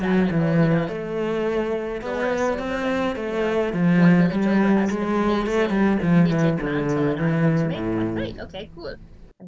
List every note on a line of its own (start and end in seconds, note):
0.00 0.29 F#3
0.30 0.88 E3
0.88 2.01 A3
2.01 2.58 B3
2.58 3.15 C4
3.16 3.72 A3
3.72 4.30 F3
4.32 4.89 G3
4.90 5.46 G#3
5.46 5.69 A3
5.69 5.98 G3
6.02 6.29 F3
6.29 6.57 E3
6.61 7.17 D3
7.17 7.73 E3
7.73 8.30 A2